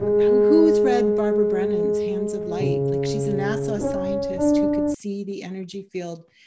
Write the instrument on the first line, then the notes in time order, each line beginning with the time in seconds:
tuba
0.00 G#3
2.59 C#3
3.80 C#4
4.37 D4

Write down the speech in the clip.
who's read Barbara Brennan's Hands of Light? Like she's a NASA scientist who could see the energy field.